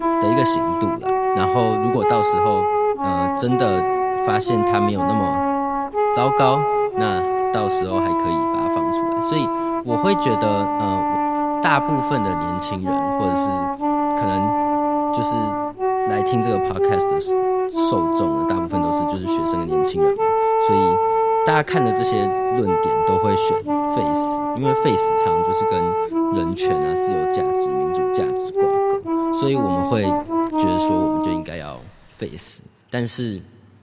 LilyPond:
\new Staff \with { instrumentName = "saxophone" } { \time 4/4 \tempo 4 = 61 e'4 fis'4 gis'4 cis'8 fis'8~ | fis'8 f'8 cis'4 gis'4 fis'4 | e'2 d'2~ | d'4 cis'4 d'2 |
fis'4 g'8 fis'8 e'4 d'8 e'8 | fis'16 g'16 a'4. fis'4 a'4 | d'4 a'4. e'8 fis'4~ | fis'4 g'8 e'8 cis'8 d'16 e'16 dis'4 | }